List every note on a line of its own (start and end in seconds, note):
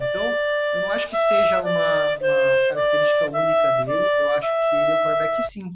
0.00 1.10 D5
1.11 1.63 E5
1.63 2.18 D5
2.20 2.74 C5
2.74 3.29 D5
3.32 3.86 E5
3.86 4.41 D5
4.41 5.49 E5